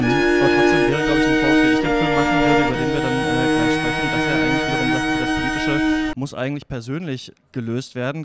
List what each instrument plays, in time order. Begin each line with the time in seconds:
0.00 cello D4, viola F4, violin A#4 G#5
0.90 cello D#4, viola D#4, violin F#5
1.82 cello A#3, viola D4, violin F5
2.72 cello D#3, viola D#4, violin F#5
5.25 cello D#4